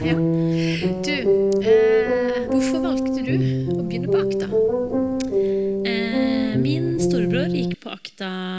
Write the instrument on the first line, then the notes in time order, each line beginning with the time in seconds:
tuba
0.00 E3
0.81 F#3
1.24 G3
1.64 A3
2.06 B3
2.47 C4
3.27 C3
3.66 F3
4.06 G3
4.50 A3
4.68 B3
4.92 C4
5.30 G3
6.12 C4
6.53 C3
6.97 F3